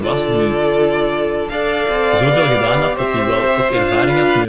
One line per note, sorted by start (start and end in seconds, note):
0.00 1.49 D3
0.00 1.48 F4
0.00 1.51 A4
0.00 1.48 D5
1.48 1.87 D4
1.48 2.21 A4
1.48 2.95 D5
1.48 2.97 F5
1.88 2.23 C4
2.21 2.96 B3
2.21 3.69 G4
2.95 3.71 C4
2.95 4.06 C5
2.95 3.72 E5
3.73 4.45 D4
3.73 4.45 F4
3.73 4.45 F5
4.08 4.45 B4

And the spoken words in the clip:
was die zoveel gedaan had, dat hij wel ook ervaring had met